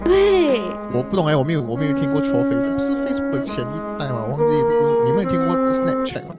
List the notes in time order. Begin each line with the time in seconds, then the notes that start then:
0.00 G#3
1.72 C#4
3.46 G#3
4.37 A#3
5.22 C4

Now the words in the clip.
对，我不懂哎，我没有我没有听过 troll face，是 Facebook 的前一代嘛？我忘记不是你们有听过 Snapchat 吗？